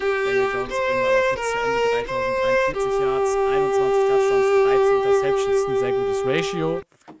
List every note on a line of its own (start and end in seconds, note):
0.00 0.66 G4
0.70 1.36 C5
1.36 2.04 A#4
2.07 2.73 C5
2.73 6.82 G4